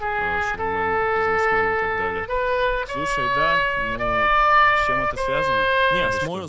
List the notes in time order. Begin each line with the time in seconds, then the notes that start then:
0.00 G#4
0.57 A4
2.28 B4
2.88 C#5
3.99 D5
5.16 C5